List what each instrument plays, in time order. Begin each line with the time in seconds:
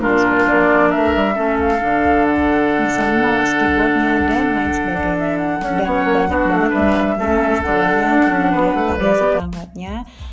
0.00 bassoon A#2, clarinet D4, oboe F4, flute A#4
0.48 bassoon A#3, flute D5
0.89 oboe A#4, flute E5
0.95 bassoon A3
1.15 bassoon G3
1.34 bassoon A3, clarinet C#4, oboe A4
1.60 flute F5
1.79 bassoon D3, clarinet D4
2.25 flute F#5
4.92 bassoon D4
5.18 flute E5
5.37 flute F#5
5.62 bassoon C#4
5.83 bassoon B3, clarinet C#4, oboe C#5
6.04 bassoon A#3
6.28 bassoon B3, clarinet D4, oboe F#4
6.50 bassoon A3
6.69 bassoon G3, oboe B4, flute E5
7.18 bassoon A3, clarinet C#4, oboe A4
7.61 bassoon D3, clarinet D4, flute F#5
8.09 bassoon D4
8.29 bassoon C#4
8.51 bassoon B3, oboe B4
8.74 bassoon A3
8.96 bassoon G3, clarinet G4, flute D5
9.18 bassoon B3